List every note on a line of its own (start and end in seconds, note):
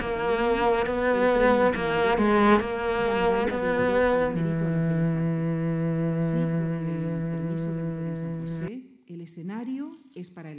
0.00 0.86 A#3
0.86 1.73 B3
1.75 2.17 A#3
2.17 2.60 G#3
2.60 3.47 A#3
3.50 4.35 B3
4.35 8.68 E3